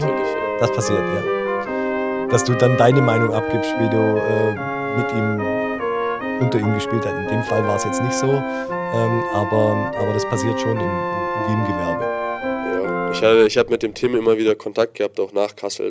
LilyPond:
<<
  \new Staff \with { instrumentName = "trumpet" } { \time 4/4 \tempo 4 = 145 c''2 d''2 | c''4. d''8 dis''4 f''4 | g''2 gis''4 f''4~ | f''4 dis''4 cis''4 dis''8 f''16 fis''16 |
f''8 cis''8 gis''4. g''4.~ | g''4 a''2. | ais''2 a''2~ | a''4 g''2 f''4 | }
  \new Staff \with { instrumentName = "horn" } { \time 4/4 g'4 c''2 b'4 | g'2 c''4 ais'4~ | ais'4 c''2 gis'4~ | gis'2 ais'4 gis'4~ |
gis'2 cis''4 c''4~ | c''2. d''4~ | d''4 c''2. | d''2 c''8 ais'8 a'4 | }
  \new Staff \with { instrumentName = "trombone" } { \time 4/4 dis'2 gis'4 g'8 f'8 | dis'4. f'8 g'4 f'4 | dis'2. cis'4~ | cis'4 dis'4 f'4 dis'4 |
cis'4. dis'8 f'2 | e'4 f'2. | g'2 f'2~ | f'2 e'4 c'4 | }
  \new Staff \with { instrumentName = "tuba" } { \time 4/4 c'8 ais8 gis8 g8 f4 g4 | c'2. d'4 | dis'4 c'4 gis4 cis4 | cis'4 c'4 ais4 c'4 |
cis'4. c'8 ais4 c'4~ | c'4 f4 f'8 e'8 d'8 c'8 | ais8 g8 c'4 f4 f'8 e'8 | d'8 c'8 ais4 c'4 f4 | }
>>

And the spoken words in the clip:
natürlich, ja. Das passiert, ja. ja. Dass du dann deine Meinung abgibst, wie du äh, mit ihm, unter ihm gespielt hast. In dem Fall war es jetzt nicht so, ähm, aber, aber das passiert schon in, in, in dem Gewerbe. Ja, ich habe ich hab mit dem Tim immer wieder Kontakt gehabt, auch nach Kassel